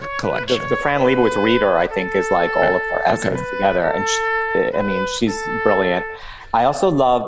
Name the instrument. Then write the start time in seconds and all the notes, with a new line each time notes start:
oboe
0.00 C#5
0.23 B4
0.46 C#5
0.94 B4
1.89 A4
3.33 B4
3.82 A4
4.72 B4
5.26 A4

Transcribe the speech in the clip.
the, collection. the Fran Lebowitz reader, I think, is like all of her essays Okay. together. And she, I mean, she's brilliant. I also love,